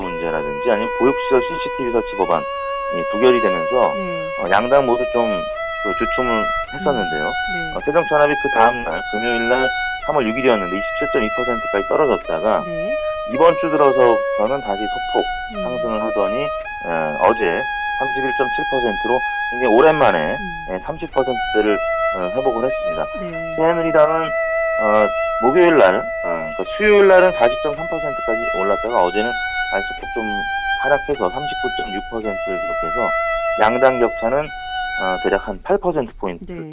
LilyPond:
\new Staff \with { instrumentName = "violin" } { \time 4/4 \tempo 4 = 54 b'2 cis''2 | dis''4 e''4 fis''4 gis''4 | fis''4 e''2 dis''4 | cis''4 fis''4 dis''4 gis''4~ |
gis''2. fis''8 e''8 | dis''4 e''2. | dis''4 e''4 fis''4 g''4 | fis''4 e''2 fis''4 | }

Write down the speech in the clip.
문제라든지 아니면 보육시설 CCTV 설치 법안 이 부결이 되면서 네. 어, 양당 모두 좀그 주춤을 했었는데요. 네. 어, 새정치연합이 그 다음날 금요일날 3월 6일이었는데 27.2%까지 떨어졌다가 네. 이번 주 들어서부터는 다시 소폭 음, 상승을 하더니 어, 어제 31.7%로 굉장히 오랜만에 음. 예, 30%대를 어, 회복을 했습니다. 네. 새누리당은 어, 목요일 날, 어, 그러니까 수요일 날은 40.3%까지 올랐다가 어제는 다시 소폭 좀 하락해서 39.6%를 기록해서 양당 격차는 어, 대략 한 8%포인트 네.